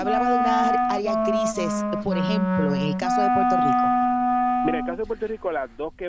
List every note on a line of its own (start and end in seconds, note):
0.00 1.00 B3
1.02 1.52 A3
1.52 2.02 G#3
2.04 3.00 F#3
3.00 5.00 B3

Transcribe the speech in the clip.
hablaba de unas áreas grises, por ejemplo, en el caso de Puerto Rico. Mira, el caso de Puerto Rico, las dos que